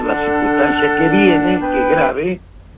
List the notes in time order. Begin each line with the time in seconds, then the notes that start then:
0.00 D3 D4 A4 F#5
1.07 D4
1.59 B3 B4 G5